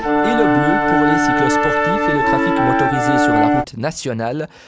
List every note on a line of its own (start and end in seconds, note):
0.00 1.46 D3
0.00 2.20 D4
0.00 3.61 A4
0.00 1.45 F#5
1.45 2.18 D4
1.45 2.53 A5
2.20 2.92 C#4
2.20 2.88 E4
2.56 2.91 G5
2.88 3.61 D4
2.88 3.64 D4
2.88 3.63 F#5